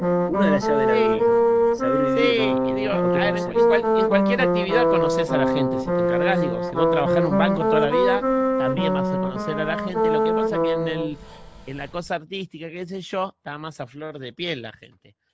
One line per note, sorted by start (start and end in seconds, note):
0.00 0.29 F3
0.32 0.59 G3
0.59 1.18 A3
1.18 1.76 A#3
1.78 2.35 C4
2.35 2.91 C3
2.91 3.49 F3
3.54 3.81 A#3
3.81 4.09 A3
4.09 4.37 G3
4.37 4.66 F3
4.68 5.26 E3
5.26 5.84 C3
5.85 6.73 F3
6.73 7.02 E3
7.04 7.29 F3
7.29 7.58 G3
7.58 7.87 A3
7.89 8.18 B3
8.20 8.75 C4
8.75 9.33 F#3
9.33 9.91 G#3
9.93 10.50 A3
10.50 11.08 E3